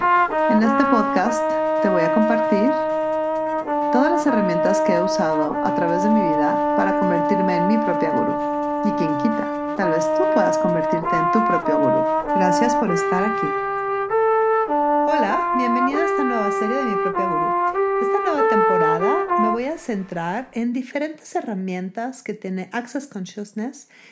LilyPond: \new Staff \with { instrumentName = "trombone" } { \time 4/4 \tempo 4 = 98 f'8 dis'8 cis'4 dis'2~ | dis'2 d'4 dis'4~ | dis'4 d'2.~ | d'1 |
dis'2 f'4 dis'4 | d'4 g'2 a'4 | d'4 f'4 g'2 | f'4 g'4 a'4 g'8 f'8 | }